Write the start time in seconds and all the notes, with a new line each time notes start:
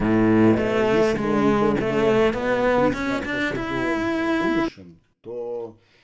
0.00 A2
0.57 A3
1.16 G#3
1.79 A3
2.33 B3
2.93 C#4
3.25 D4
3.55 E4